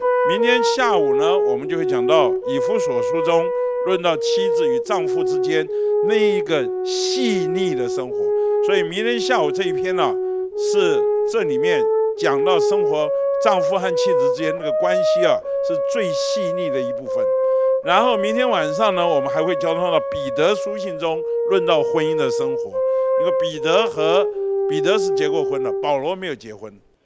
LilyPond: \new Staff \with { instrumentName = "horn" } { \time 4/4 \tempo 4 = 74 b'8 ais'8 gis'4 fis'4 b'4~ | b'4 ais'4 fis'4 gis'4 | fis'2 gis'4 fis'4~ | fis'4 gis'4 a'4 gis'4 |
cis''4 b'8. cis''16 dis''4 cis''4~ | cis''4 c''4 cis''2~ | cis''2 ais'2 | c''4 ais'8 gis'8 g'2 | }